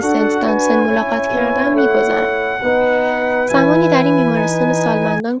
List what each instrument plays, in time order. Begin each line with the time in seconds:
0.00 tuba D4, trombone F#4, horn A4, trumpet F#5
0.44 horn B4, trumpet G#5
0.86 tuba C#4, trombone E4, horn C#5
1.32 tuba B3
1.73 tuba A3, trumpet F#5
2.61 tuba B3, trombone D#4, horn B4
3.47 tuba E3, trombone E4, trumpet G#5
4.34 trombone D#4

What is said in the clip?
سنت دانسن ملاقات کردم میگذرد زمانی در این بیمارستان سالمندان